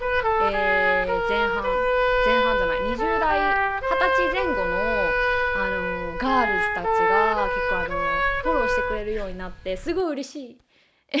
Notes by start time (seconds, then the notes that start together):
0.00 B4
0.23 A4
0.52 G#4
1.07 A#4
1.63 B4
2.98 A4
3.28 G4
3.81 C5
4.35 B4
6.26 G#4
6.83 A4
7.36 B4
7.89 C#5
8.43 B4